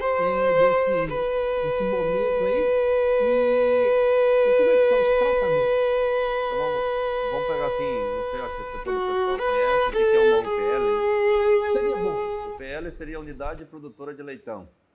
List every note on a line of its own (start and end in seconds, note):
0.00 1.07 C5
1.10 8.84 B4
8.84 9.38 F#4
9.38 9.92 B4
9.93 10.44 A4
10.44 12.58 G#4